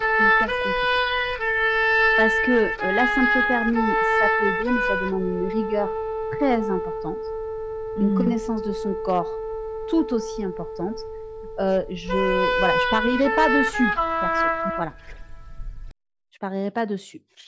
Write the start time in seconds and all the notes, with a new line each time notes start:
0.00 A4
0.47 B4
1.38 A4
2.79 G#4
3.74 A4
4.65 B4
5.11 A4
12.08 B4
13.24 A4
13.73 G#4
13.96 E4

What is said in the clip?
c'est hyper compliqué. Parce que euh, la symptothermie, ça peut aider, mais ça demande une rigueur très importante, une Mhm. connaissance de son corps tout aussi importante. Euh, je voilà, je parierai pas dessus, perso. Voilà, je parierai pas dessus.